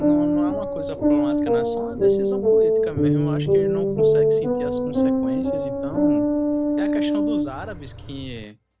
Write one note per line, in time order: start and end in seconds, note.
0.00 0.48 D4
0.48 0.97 C#4
1.01 1.46 D4
1.46 1.95 A#3
1.99 2.42 G3
2.42 2.92 A3
2.95 3.45 D3
3.46 3.96 G3
3.96 4.43 A3
4.43 4.93 B3
4.94 5.43 C4
5.43 5.93 C#4
5.94 7.43 D4